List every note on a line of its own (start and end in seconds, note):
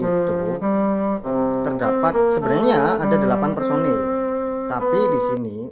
0.00 0.59 F3
0.60 1.19 G3
1.22 1.81 C3
1.81 2.11 C4
2.12 2.40 A#3
2.40 2.99 A3
3.01 3.56 G3
3.56 4.75 C4
4.78 5.37 B3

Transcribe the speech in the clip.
itu terdapat sebenarnya ada 8 personil. Tapi di sini